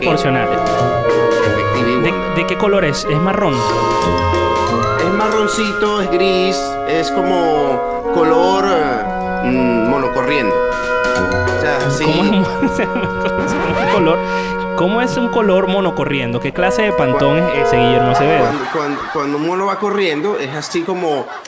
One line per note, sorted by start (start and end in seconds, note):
0.00 1.00 G#4
0.00 3.00 C#5
0.00 1.01 F5
0.06 1.03 F3
1.00 1.52 A#3
1.00 3.00 A#4
1.00 2.01 C#5
1.52 2.02 G#3
2.02 3.04 F#3
2.02 6.02 D#5
3.01 6.02 G#3
3.01 8.01 G#4
3.01 6.02 C5
6.02 7.02 C#3
6.02 9.02 C#5
6.02 8.01 F5
7.02 7.52 C#4
7.53 8.02 B3
8.01 8.51 A#3
8.01 9.00 C#4
8.01 9.51 F#5
8.51 9.01 G#3
9.00 9.97 F#3
9.00 17.50 F#4
9.00 9.52 B4
9.52 10.03 A#4
9.52 10.02 E5
9.97 10.97 B3
9.97 11.99 B4
9.97 12.02 D#5
11.02 12.02 B2
11.99 16.53 F#3
11.99 16.49 A#4
11.99 16.52 C#5
16.53 17.53 B3
16.53 18.51 B4
16.53 17.53 D#5
17.52 18.03 A#3
17.52 18.51 G#4
17.52 18.51 F5
18.03 18.51 G#3